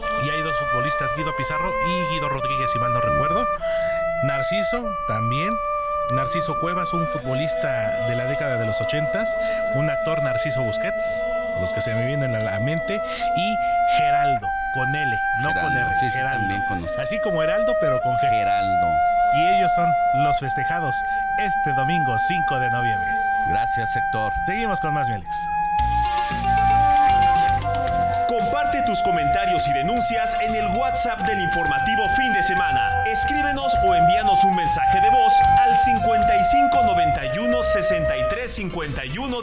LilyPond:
\new Staff \with { instrumentName = "flute" } { \time 4/4 \tempo 4 = 50 d''4 c''4 d''4 e''4 | d''2 e''2~ | e''2. f''4 | g''2 dis''4 f''4~ |
f''4 g''2.~ | g''4 gis''4 g''4 f''4~ | f''2 g''2 | f''8 g''16 gis''16 g''4 f''4 dis''4 | }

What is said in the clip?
Y hay dos futbolistas, Guido Pizarro y Guido Rodríguez, si mal no recuerdo. Narciso también. Narciso Cuevas, un futbolista de la década de los ochentas. Un actor Narciso Busquets, los que se me vienen a la mente. Y Geraldo, con L, no con Geraldo, R. sí, sí, Geraldo. también. Así como Heraldo, pero con G. Geraldo. Y ellos son los festejados este domingo 5 de noviembre. Gracias, Héctor. Seguimos con más, mi Alex. Comparte tus comentarios y denuncias en el WhatsApp del informativo fin de semana. Escríbenos o envíanos un mensaje de voz al 55 91 63 51